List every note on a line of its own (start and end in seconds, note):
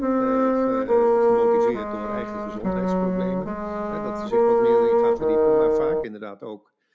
0.00 0.86 C4
0.87 1.73 A#3
1.73 2.59 G#3
2.63 3.44 F#3
3.44 4.30 G#3
4.30 5.15 A#3
5.19 6.04 D#3